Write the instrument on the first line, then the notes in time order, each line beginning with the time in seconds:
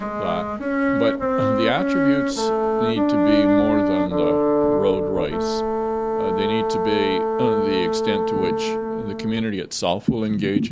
bassoon
0.00 G#3
0.59 C#4
1.19 C4
1.74 C#4
2.36 A3
2.94 D4
4.09 D3
5.30 A3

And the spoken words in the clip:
that but the attributes need to be more than the road race uh, they need to be uh, the extent to which the community itself will engage